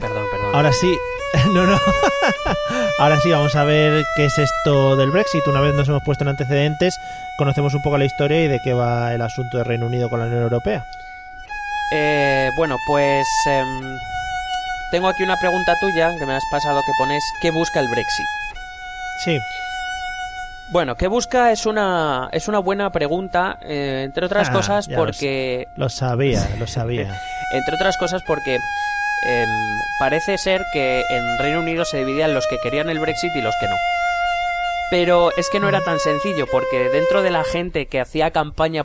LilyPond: \new Staff \with { instrumentName = "violin" } { \time 4/4 \tempo 4 = 51 b'4 cis''4 d''4 e''4 | cis''4 fis''2.~ | fis''4.~ fis''16 gis''4 a''4 fis''16~ | fis''8. gis''4 a''4 gis''4 fis''16~ |
fis''4.~ fis''16 f''2~ f''16~ | f''2. fis''4 | gis''2 f''4 dis''4 | f''2 cis''4 c''4 | }